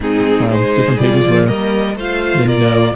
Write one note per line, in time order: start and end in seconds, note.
0.00 0.48 G#2
0.00 0.50 C4
0.00 0.49 D#4
0.00 0.48 G#4
0.48 0.96 G#3
0.48 0.99 D#4
0.48 1.46 G#4
0.48 0.97 C5
0.96 1.21 G3
0.96 1.46 F4
0.96 1.46 D5
1.23 1.47 F3
1.46 1.95 G3
1.46 1.95 A#3
1.46 1.95 A#4
1.46 1.96 D#5
1.95 2.44 A3
1.95 2.95 F4
1.95 2.45 C5
1.95 2.47 F5
2.45 2.95 A#3
2.45 2.94 A#4
2.45 2.95 D5